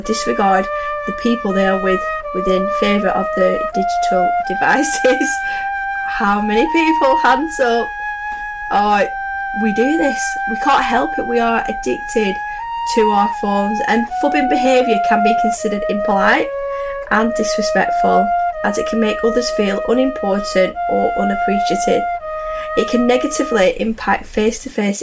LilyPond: \new Staff \with { instrumentName = "flute" } { \time 4/4 \tempo 4 = 81 d''2 dis''4 d''4 | dis''4 f''4 g''2~ | g''8 gis''8 ais''4 gis''2 | g''1 |
gis''4 ais''4 gis''4 fis''4 | f''4 dis''4 cis''4 dis''4 | f''4 dis''2. | f''2 dis''2 | }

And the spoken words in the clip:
disregard the people they are with within favour of the digital devices how many people, hands up, oh, we do this. We can't help it. We are addicted to our phones, and phubbing behaviour can be considered impolite and disrespectful, as it can make others feel unimportant or unappreciated. It can negatively impact face to face